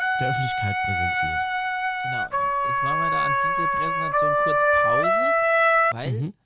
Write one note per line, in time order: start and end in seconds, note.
0.00 2.27 F#5
2.31 4.12 C#5
4.12 5.03 D5
5.03 5.92 E5